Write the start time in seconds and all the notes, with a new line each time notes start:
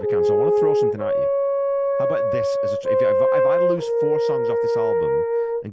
0.00 G#4
0.97 C#5
2.84 C5
3.78 A#4